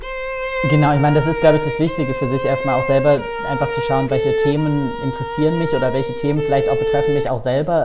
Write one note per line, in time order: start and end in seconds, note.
0.02 0.91 C5
0.91 1.82 A#4
1.85 3.17 C5
3.17 4.08 A#4
4.09 4.55 A4
4.55 6.36 A#4
6.36 7.26 A4